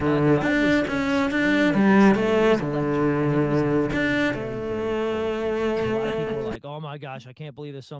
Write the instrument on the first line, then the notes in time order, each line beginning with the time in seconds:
cello
0.00 D3
0.41 D4
0.87 C#4
1.30 D4
1.74 G3
2.15 A3
2.60 D3
3.92 D4
4.33 A3